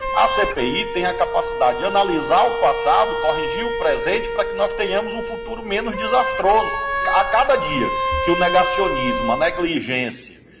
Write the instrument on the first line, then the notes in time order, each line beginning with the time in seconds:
oboe
0.00 C5
0.56 A#4
5.92 C5
6.43 C#5
7.50 C5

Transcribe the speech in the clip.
A CPI tem a capacidade de analisar o passado, corrigir o presente para que nós tenhamos um futuro menos desastroso. A cada dia que o negacionismo, a negligência